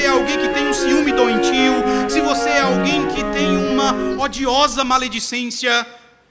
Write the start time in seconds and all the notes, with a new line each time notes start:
0.00 C#4 F4 C#5 G#5
0.26 D#4 F#4
0.53 F4 G#4
0.77 C#4 F4 C5
1.04 D#4 F#4 A#4 F#5
1.30 C#4 F4
1.53 C4 D#4 G#4
1.82 G#3 C4
2.07 C#4 F5
2.34 A#3 A#4
2.62 F#3 D#5
2.87 D#3 F#4 F5
3.03 F#5
3.12 G#3 G#4 D#5
3.38 F#3
3.66 G#3 C4
3.93 F#4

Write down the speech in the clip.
é alguém que tem um ciúme doentio, se você é alguém que tem uma odiosa maledicência,